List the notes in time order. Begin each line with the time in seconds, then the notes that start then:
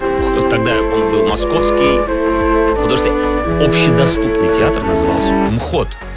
0.00 C4 E4 G4 C5
0.67 A3 A4
1.36 G#3 F4 B4 D5
2.06 A3 E4 A4 C5
2.75 B3 D4 D5
3.43 E3 E4 G#4
4.13 A3 A4 C#5
4.81 C#4 E4 A4
5.19 G3